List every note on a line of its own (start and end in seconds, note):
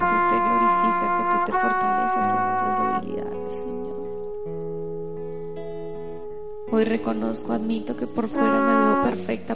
0.00 1.49 F4
1.51 3.02 F#4
3.02 8.33 G#4
8.33 9.09 C#4